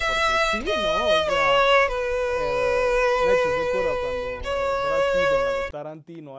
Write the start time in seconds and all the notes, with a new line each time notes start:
0.00 E5
0.66 D#5
1.28 C#5
1.88 B4
4.44 C#5